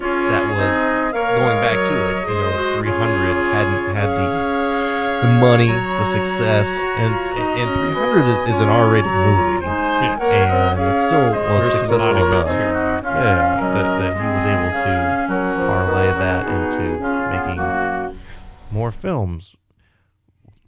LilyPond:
<<
  \new Staff \with { instrumentName = "flute" } { \time 4/4 \tempo 4 = 106 cis''4 dis''4 f''4 dis''4~ | dis''4 cis''2 f''4~ | f''2 ais''2~ | ais''2 gis''2 |
ais''4 gis''4 fis''4 f''4 | dis''4 cis''4 dis''4 f''4 | dis''2 f''4 ais'4 | b'8 ais'8 gis'2 fis'4 | }
  \new Staff \with { instrumentName = "oboe" } { \time 4/4 gis'2 cis''2 | c''4 gis'2 cis''4~ | cis''1~ | cis''4 dis''2 cis''4~ |
cis''4 c''4 cis''8 dis''8 cis''4 | c''4 ais'4 gis'8 fis'8 f'4 | ais'4 gis'2 fis'4~ | fis'2 f'4 fis'4 | }
  \new Staff \with { instrumentName = "clarinet" } { \time 4/4 f'4 dis'4 ais'2 | gis'8 fis'8 f'2 gis'4~ | gis'2 fis'2~ | fis'2. f'4 |
fis'8 f'8 dis'4 ais'4 gis'4~ | gis'8 fis'8 f'4 dis'4 cis'4~ | cis'4 c'4 cis'2 | b8 cis'8 dis'4 cis'8 b8 ais4 | }
  \new Staff \with { instrumentName = "bassoon" } { \time 4/4 cis'4 c'4 ais8 gis8 fis4 | gis4 cis2 cis'4~ | cis'2 fis2 | fis'8 f'8 dis'8 cis'8 b4 cis'4 |
fis4 gis4 ais8 c'8 cis'4 | gis4 ais4 c'4 cis'4 | fis4 gis4 cis4 fis8 f8 | dis8 cis8 b,4 cis4 fis,4 | }
>>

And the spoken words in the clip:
that was going back to it you know if 300 hadn't had the the money the success and and 300 is an r-rated movie yes. and it still was There's successful enough here and there. yeah that that he was able to parlay that into making more films